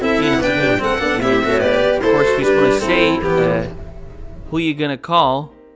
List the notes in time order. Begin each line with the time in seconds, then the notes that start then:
0.00 C4 E4 A4 E5
0.22 F#5
0.37 B3 D4 B4 G5
0.60 G3
0.78 A3 C4 A4 F#5
0.99 B3 D4
1.20 C4 E4 G4 E5
1.43 F#4 A4
1.57 B3 G4 B4 D5
1.99 A3 E4 A4 C5
2.22 F#4
2.40 G3 D4 G4 B4
2.79 A3 C4 E4 A4
3.19 E3 B3 G4